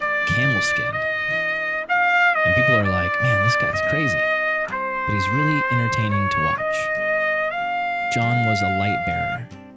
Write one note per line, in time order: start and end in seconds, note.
0.00 0.92 D5
0.92 1.85 D#5
1.88 2.34 F5
2.34 2.81 D#5
2.84 3.72 D5
3.72 4.66 D#5
4.71 6.09 C5
6.09 6.56 C#5
6.57 7.50 D#5
7.50 9.38 F5